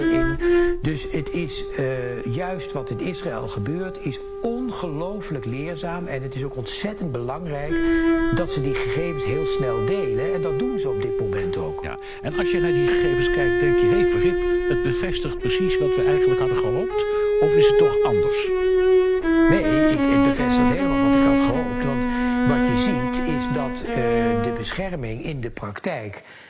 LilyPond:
\new Staff \with { instrumentName = "viola" } { \time 4/4 \tempo 4 = 78 e'8 f'8 g'2.~ | g'1~ | g'2 e'4 g'4~ | g'1 |
f'1 | fis'2 gis'2 | fis'4 e'8 dis'8 cis'8 b8 cis'4 | b2. ais4 | }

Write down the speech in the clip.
erin. Dus het is uh, juist wat in Israël gebeurt, is ongelooflijk leerzaam. En het is ook ontzettend belangrijk dat ze die gegevens heel snel delen. En dat doen ze op dit moment ook. Ja. En als je naar die gegevens kijkt, denk je: hé, hey, verhip, het bevestigt precies wat we eigenlijk hadden gehoopt? Of is het toch anders? Nee, ik, het bevestigt helemaal wat ik had gehoopt. Want wat je ziet is dat uh, de bescherming in de praktijk